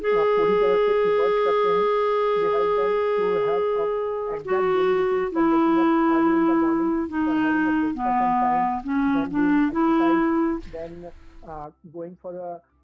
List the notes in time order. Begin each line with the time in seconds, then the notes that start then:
0.00 G#4
4.44 F#4
5.31 E4
7.08 D#4
7.94 B3
8.83 C#4
9.30 D4
9.71 E4